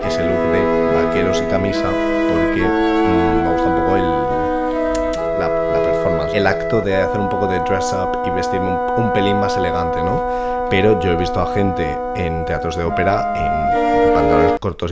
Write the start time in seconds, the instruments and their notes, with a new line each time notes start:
0.00 bassoon E3, viola B3 G#4, flute E5
1.68 bassoon G#3, viola E4 B4
2.58 bassoon A3, viola C#5, flute F#5
3.43 bassoon B3, viola B4
4.29 viola D#4
4.71 flute E5
5.14 bassoon E3, viola G#4
6.87 bassoon B3, viola D#4, flute F#5
12.84 bassoon G#3, flute F5
13.71 bassoon A#3, viola D4 A#4
14.16 viola G#4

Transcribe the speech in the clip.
ese look de vaqueros y camisa porque mm, me gusta un poco el, la, performance, el acto de hacer un poco de dress up y vestirme un, pelín más elegante, ¿no? Pero yo he visto a gente en teatros de ópera en pantalones cortos